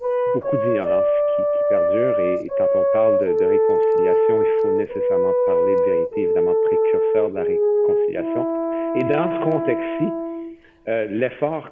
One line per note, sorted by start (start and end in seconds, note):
0.00 0.41 B4
0.41 0.82 C#5
0.83 2.45 D5
2.47 3.25 C#5
3.25 4.87 A4
4.89 6.11 B4
6.11 7.33 A4
7.33 8.13 G#4
8.13 10.56 E4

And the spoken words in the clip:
beaucoup d'ignorance qui, perdure et, quand on parle de, de, réconciliation, il faut nécessairement parler de vérité, évidemment précurseur de la réconciliation. Et dans ce contexte-ci, euh, l'effort